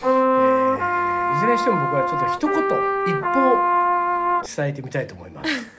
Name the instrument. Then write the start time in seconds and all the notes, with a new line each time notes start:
trombone
0.02 C4
0.79 F4
2.45 G4
3.22 F4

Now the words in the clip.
えーいずれにしても僕はちょっと一言一方伝えてみたいと思います。